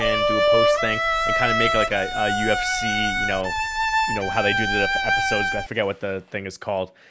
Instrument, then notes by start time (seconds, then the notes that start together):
violin
0.00 D5
0.76 E5
1.91 F#5
3.43 A5
4.21 G5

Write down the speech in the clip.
in, do a post thing, and kind of make like a, a UFC, you know, you know how they do the episodes. I forget what the thing is called,